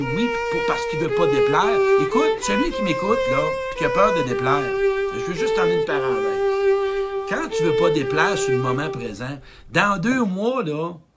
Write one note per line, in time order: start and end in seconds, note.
0.00 1.07 A#4
1.08 1.61 G#4
1.61 2.11 G4
2.11 2.38 A4
2.41 2.68 B4
2.70 3.75 C5
3.75 4.28 B4
4.28 5.35 G4
5.36 5.88 A4
5.88 7.49 G4
7.49 8.01 A4
8.01 9.08 G4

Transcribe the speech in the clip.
oui parce qu'ils veulent pas déplaire. Écoute, celui qui m'écoute là, puis qui a peur de déplaire, je veux juste en une parenthèse. Quand tu veux pas déplaire sur le moment présent, dans deux mois là,